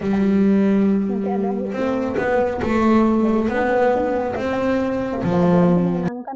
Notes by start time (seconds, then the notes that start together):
0.00 G3
1.72 C4
2.17 B3
2.62 A3
3.48 B3
4.35 C4
5.23 F3